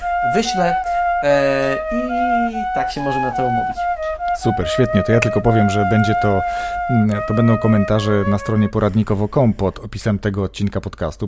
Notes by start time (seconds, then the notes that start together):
0.00 F5
0.42 F#5
0.83 F5
1.26 D#5
2.08 F5
2.51 F#5
2.96 G#5
3.31 F#5
3.75 F5
3.96 D#5
4.17 F5
4.39 F#5
4.59 D#5
5.43 F5
7.08 D#5
7.91 C#5